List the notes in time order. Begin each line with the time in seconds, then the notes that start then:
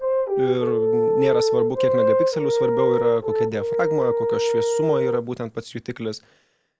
0.00 C5
0.27 G4
0.59 A4
1.74 C5
2.32 A#4
3.22 A4
3.52 A#4